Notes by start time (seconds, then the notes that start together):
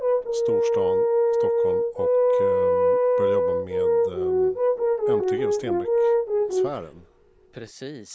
0.00 B4
0.25 A#4
1.95 B4
3.69 A#4
4.13 F#4
4.55 B4
4.78 A#4
4.98 G#4
5.19 F#4
5.38 G#4
5.65 F4
5.84 A#4
6.27 G#4
6.49 F#4